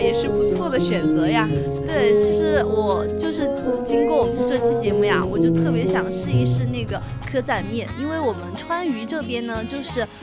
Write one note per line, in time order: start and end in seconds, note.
0.00 0.24 A#3
0.26 0.48 G#3
0.48 0.72 F#3
0.75 0.99 F3
0.99 1.48 D#3
1.48 1.94 C#3
1.94 3.38 G#3
3.38 3.62 C#4
3.65 3.88 B3
3.88 4.37 A#3
4.37 4.60 B3
4.60 4.84 A#3
4.85 5.09 G#3
5.09 5.34 F#3
5.35 5.81 E3
5.81 6.30 F#3
6.31 6.80 B2